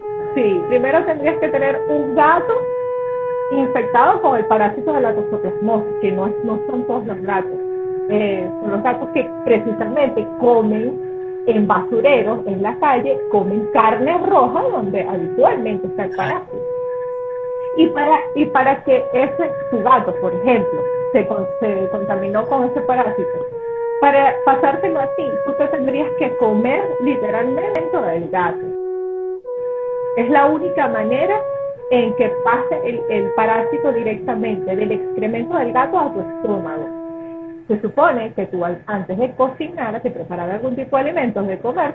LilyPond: \new Staff \with { instrumentName = "horn" } { \time 4/4 \tempo 4 = 51 gis'4 a'4 b'4. a'8 | gis'2 fis'4 e'4~ | e'4 fis'2 gis'4 | fis'2 b'2 |
cis''4 b'4 cis''4 b'4 | ais'8 b'8 cis''4 b'2 | fis'4 b'4 cis''4 b'4 | ais'4 fis'4 e'2 | }